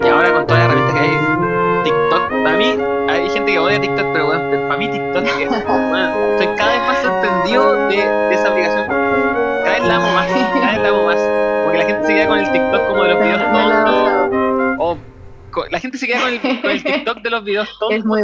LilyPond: <<
  \new Staff \with { instrumentName = "trumpet" } { \time 4/4 \tempo 4 = 130 ais'4 d''4 f''4 c''4 | cis''4 dis''4 f''2~ | f''2.~ f''8. fis''16~ | fis''16 gis''2. ais''8.~ |
ais''16 fis''4 gis''2 f''8.~ | f''16 fis''4 gis''4 ais''4 gis''8.~ | gis''2 g''2 | f''2 g''8 f''8 dis''8 f''8 | }
  \new Staff \with { instrumentName = "horn" } { \time 4/4 f'4 ais'2 a'4 | ais'4 gis'2.~ | gis'1~ | gis'4~ gis'16 c''4 cis''4.~ cis''16~ |
cis''4~ cis''16 c''2 gis'8.~ | gis'16 cis''2. c''8.~ | c''2 ais'4 c''4~ | c''4 ais'8 gis'8 g'2 | }
  \new Staff \with { instrumentName = "trombone" } { \time 4/4 d'8 dis'8 f'2.~ | f'4 dis'4 cis'2~ | cis'1~ | cis'16 dis'2 f'4 fis'8 f'16~ |
f'16 dis'8 cis'8 dis'2 cis'8.~ | cis'8. dis'8 f'4 fis'8 f'8 dis'8.~ | dis'1~ | dis'4 d'2 c'4 | }
  \new Staff \with { instrumentName = "tuba" } { \time 4/4 ais4 ais,8 c8 d8 dis8 f4 | ais4 c'4 cis'2 | cis2.~ cis16 cis'8.~ | cis'16 c'4 gis4 cis'4 fis8.~ |
fis16 gis2. cis'8 c'16~ | c'16 ais4 f4 fis4 gis8.~ | gis2 dis'8 d'8 c'8 ais8 | gis4 ais4 b4 c'4 | }
>>